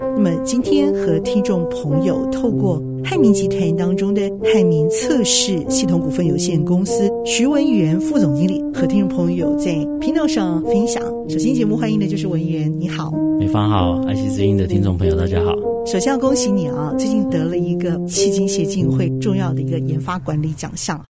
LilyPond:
\new Staff \with { instrumentName = "tuba" } { \time 4/4 \tempo 4 = 96 c'4 g4 b4 c'4 | c4 g2 a4 | b4 c'4 f4 ais4 | dis'4 d'4 c'4 d'4 |
dis'4 ais4 dis2~ | dis4 dis'4 c'4 g8 f8 | g8 gis8 ais4 b4 c'4 | f4 g4 c2 | }